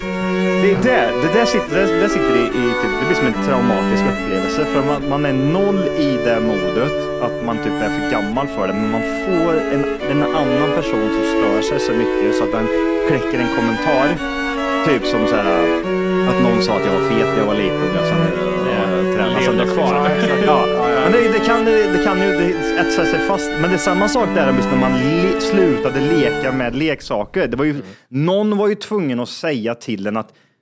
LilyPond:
<<
  \new Staff \with { instrumentName = "violin" } { \time 4/4 \tempo 4 = 72 cis''4 d''4 e''4 fis''4 | e''2 d''2~ | d''4 fis''4 e''2 | d''4 cis''4 b'2 |
g''4 fis''8 e''8 d''4 cis''4 | e''4 d''4 cis''2 | d''4 e''4 fis''4 g''4 | fis''4 e''2 fis''4 | }
  \new Staff \with { instrumentName = "violin" } { \time 4/4 ais'4 b'4 a'8 g'8 fis'4 | b'4 a'2.~ | a'2.~ a'8 gis'8 | fis'8 gis'8 a'2 gis'4 |
ais'8 b'8 cis''4 fis'8 gis'8 ais'4~ | ais'4 b'2 ais'8 a'8~ | a'1~ | a'4 b'4 a'2 | }
  \new Staff \with { instrumentName = "viola" } { \time 4/4 fis'2 e'4 d'4~ | d'4 cis'4 fis'2~ | fis'4 d'4 cis'2 | d'4 e'4 fis'4 e'4~ |
e'8 d'8 cis'4 d'8 e'8 fis'4 | g'4 fis'2.~ | fis'4 cis'4 d'4 e'4 | d'2 cis'4 a4 | }
  \new Staff \with { instrumentName = "cello" } { \time 4/4 fis4 b4 cis'4 b8 a8 | g4 a4 d2~ | d2 a2 | b4 cis'4 dis'4 e'4 |
cis'8 b8 ais4 b4 fis4 | cis4 d8 e8 fis2~ | fis4 a4 d'4 cis'4 | d'4 g4 a4 d4 | }
>>